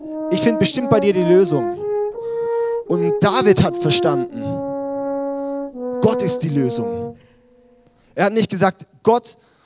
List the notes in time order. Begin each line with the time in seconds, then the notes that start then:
0.00 D#4
0.71 C#4
1.07 D#4
1.41 F4
1.76 G#4
2.14 A#4
2.86 G#4
3.23 F#4
3.59 F4
4.29 C#4
5.72 B3
6.44 A#3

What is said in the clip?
Ich finde bestimmt bei dir die Lösung. Und David hat verstanden, Gott ist die Lösung. Er hat nicht gesagt, Gott,